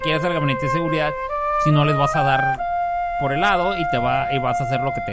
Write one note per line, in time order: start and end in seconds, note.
0.00 1.28 C5
1.28 1.71 D5
1.71 2.13 D#5
2.13 2.56 G5
2.57 5.12 F5